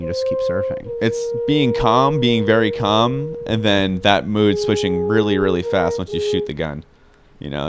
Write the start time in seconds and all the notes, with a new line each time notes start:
0.00 C5
0.85 A#4
4.32 G#4
5.62 A#4
6.08 G#4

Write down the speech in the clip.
You just keep surfing. It's being calm, being very calm, and then that mood switching really, really fast once you shoot the gun. You know,